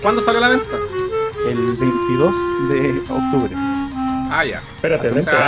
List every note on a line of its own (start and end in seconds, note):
0.00 0.43 G#4
0.44 0.66 A4
0.66 0.88 G#4
0.89 1.09 F#4
1.09 1.30 A4
1.34 1.52 G#4
1.52 1.74 F#4
1.76 3.06 F4
3.06 3.48 C4
3.48 3.90 C#4
3.90 4.33 C4